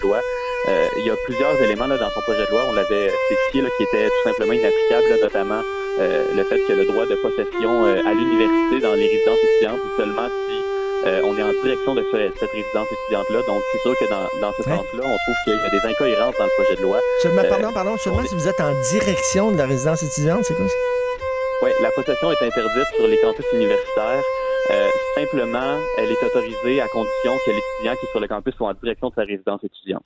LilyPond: \new Staff \with { instrumentName = "violin" } { \time 4/4 \tempo 4 = 68 b'4. c''8 d''4. c''8 | b'4 a'4 g'2~ | g'8 f'8 e'4 a'4 g'4~ | g'2 c''2~ |
c''4 f''8 e''8 d''8 c''8 b'4 | c''2. b'4 | c''4 d''8 e''8 a'8 b'8 c''4~ | c''4 b'4 c''2 | }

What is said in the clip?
loi. il y a plusieurs éléments là, dans son projet de loi, on l'avait spécifié, là, qui étaient tout simplement inapplicables, notamment le fait que le droit de possession à l'université dans les résidences étudiantes, c'est seulement si euh, on est en direction de cette résidence étudiante-là. Donc, c'est sûr que dans, ce sens-là, on trouve qu'il y a des incohérences dans le projet de loi. Seulement, pardon, euh, pardon, seulement si vous êtes en direction de la résidence étudiante, c'est quoi ça? Oui, la possession est interdite sur les campus universitaires. Euh, simplement, elle est autorisée à condition que l'étudiant qui est sur le campus soit en direction de sa résidence étudiante.